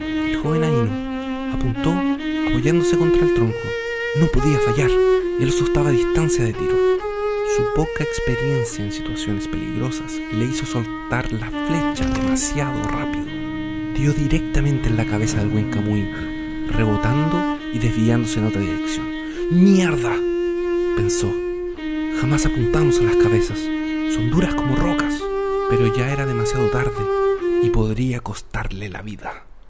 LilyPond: \new Staff \with { instrumentName = "viola" } { \time 4/4 \tempo 4 = 69 dis'8 ais8 c'4 cis'8 dis'8 f'4 | ais'4 gis'8 fis'8 f'4. fis'8 | gis'4 ais'4 dis'2~ | dis'4~ dis'16 d'8 c'8 d'4 dis'8.~ |
dis'2.~ dis'16 d'8.~ | d'16 dis'2 f'4.~ f'16~ | f'4 dis'4 f'4 dis'4 | d'4 g'4 gis'4 g'8 f'8 | }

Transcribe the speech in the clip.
El joven Ainu apuntó apoyándose contra el tronco. No podía fallar. El oso estaba a distancia de tiro. Su poca experiencia en situaciones peligrosas le hizo soltar la flecha demasiado rápido. Dio directamente en la cabeza del buen Camuy, rebotando y desviándose en otra dirección. ¡Mierda! pensó. Jamás apuntamos a las cabezas. Son duras como rocas. Pero ya era demasiado tarde y podría costarle la vida.